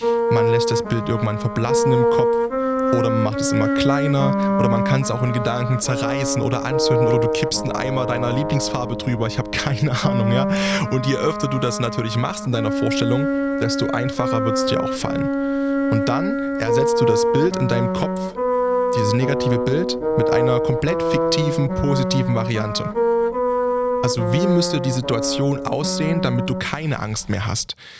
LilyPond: \new Staff \with { instrumentName = "bassoon" } { \time 4/4 \tempo 4 = 72 ais4 gis4 ais4 c'4 | cis'4 g4 gis4 cis4 | dis4 gis,2. | g4 gis2 cis'4~ |
cis'4 c'4 cis'2 | ais4 fis4 b4 b,4 | dis4 e4 fis4 gis8 ais8 | b4 f4 cis4 fis4 | }